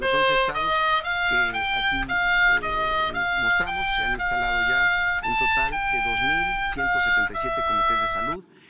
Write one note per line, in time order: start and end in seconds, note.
0.01 0.53 C5
0.53 1.03 D#5
1.03 1.53 F5
1.53 2.05 G5
2.08 2.60 F5
2.62 3.13 D#5
3.13 3.65 F5
3.65 4.18 G5
4.18 5.22 F5
5.22 5.71 A5
5.71 6.76 G5
6.77 7.29 F5
7.33 8.36 E5